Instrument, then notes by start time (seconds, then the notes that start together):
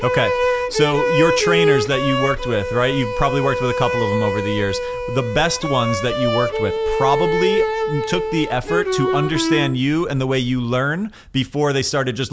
violin
0.00 B4
0.73 A4
0.94 B4
1.40 G#4
1.90 C#5
2.37 B4
5.60 C#5
6.07 D5
6.51 A4
8.66 G#4
8.85 F#4
9.33 E4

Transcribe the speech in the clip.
Okay. So your trainers that you worked with, right? You've probably worked with a couple of them over the years. The best ones that you worked with probably took the effort to understand you and the way you learn before they started just